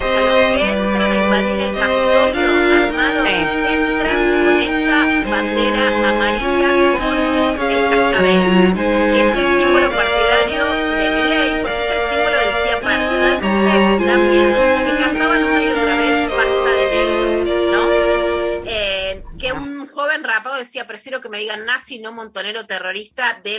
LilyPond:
<<
  \new Staff \with { instrumentName = "violin" } { \time 4/4 \tempo 4 = 103 dis''4 d''2 dis''4 | f''4 g''2 gis''4 | g''4 gis''2.~ | gis''4 f''4 ais''4 gis''4~ |
gis''4 f''4 g''2 | f''2 gis''4 ais''4 | gis''2 g''4 f''4 | dis''2 d''2 | }
  \new Staff \with { instrumentName = "violin" } { \time 4/4 c''4 b'2 c''4 | ais'1~ | ais'4 c''2 cis''4 | dis''4 cis''2 c''4 |
cis''4 d''4 dis''2 | d''2 dis''4 cis''4 | c''2 ais'2 | c''2 ais'2 | }
  \new Staff \with { instrumentName = "viola" } { \time 4/4 g'1 | f'4 dis'2 f'4 | dis'2. f'4 | dis'4 gis'4 fis'8 f'8 dis'4 |
f'4 ais'2.~ | ais'2 dis'8 f'8 g'4 | f'4 dis'2 d'4 | g'4 f'2. | }
  \new Staff \with { instrumentName = "cello" } { \time 4/4 c'4 g2 c'4 | d'4 dis'2 d'4 | dis'4 gis2 cis'4 | c'4 cis'4 fis4 gis4 |
cis'8 c'8 ais4 dis'2 | ais2 c'4 g4 | gis4 c'8 d'8 dis'4 ais4~ | ais4 a4 ais2 | }
>>